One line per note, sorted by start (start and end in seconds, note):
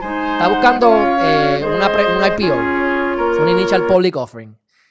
0.00 0.80 G#3
0.00 0.77 D#4
0.00 0.79 C5
0.00 0.40 G#5
0.40 0.79 F#5
0.77 1.59 C#4
0.77 1.17 F4
0.77 1.59 C#5
0.77 1.59 F5
1.21 1.60 F#4
1.59 2.38 G#3
1.59 2.38 G#4
1.59 2.39 C5
1.59 2.39 D#5
2.38 3.17 C#4
2.38 3.95 F4
2.38 3.17 G#4
2.38 3.95 C#5
3.17 3.95 A#3
3.17 3.95 A#4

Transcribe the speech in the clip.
está buscando eh, una un IPO, un Initial Public Offering.